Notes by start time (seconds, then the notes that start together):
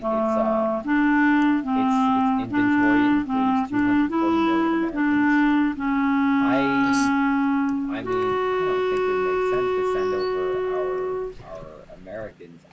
0.00 A3
0.84 D4
1.63 C4
2.50 D4
3.25 C4
3.69 D4
4.08 E4
4.92 D4
5.76 C#4
8.02 F#4